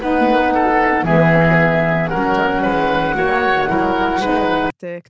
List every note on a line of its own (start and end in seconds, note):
0.00 1.03 B3
0.00 1.05 D#4
0.00 0.53 B4
0.00 1.05 F#5
0.54 1.04 A4
1.03 2.08 E3
1.03 2.10 B3
1.03 2.09 G#4
1.03 2.07 E5
2.07 3.14 C#4
2.07 2.62 A#4
2.07 4.70 F#5
2.14 2.63 F#3
2.62 3.14 G#3
2.62 3.14 B4
3.14 3.67 A#3
3.14 3.67 F#4
3.14 3.69 C#5
3.67 4.20 F#3
3.67 4.20 E4
3.67 4.20 A#4
4.20 4.70 G#3
4.20 4.70 D#4
4.20 4.70 B4